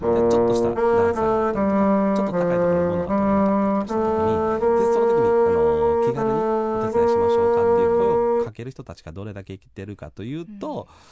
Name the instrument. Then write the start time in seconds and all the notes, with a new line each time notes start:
bassoon
0.01 A#2
0.75 A#3
1.15 A3
1.54 G3
2.31 F3
3.07 G3
3.88 A3
4.59 A#3
6.15 A3
6.92 A#3